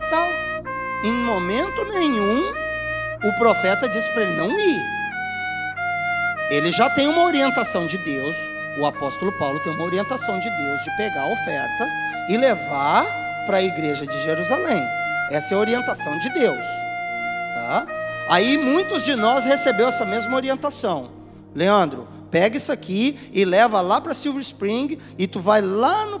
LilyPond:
\new Staff \with { instrumentName = "trumpet" } { \time 4/4 \tempo 4 = 94 dis''4 c''2 cis''4 | dis''4 f''4 dis''4 gis''4 | fis''4 f''4 dis''8 f''8 fis''8 f''8 | dis''2 cis''2 |
f''4 g''4 gis''4 f''4~ | f''2 dis''4 f''4 | fis''4 gis''8 fis''8 f''2 | dis''2 f''2 | }